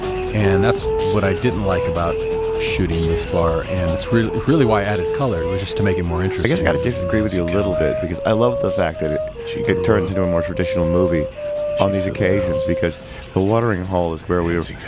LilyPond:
\new Staff \with { instrumentName = "horn" } { \time 4/4 \tempo 4 = 148 fis'4 g'4 a'4 gis'8 a'8 | b'4 a'2 gis'4 | b'4 cis''4 b'8 a'8 gis'4 | a'4 b'4 a'4 fis'4 |
b'4 cis''4 dis''2 | cis''2 dis''4 ais'4~ | ais'4 d''4 c''2 | d''2 c''2 | }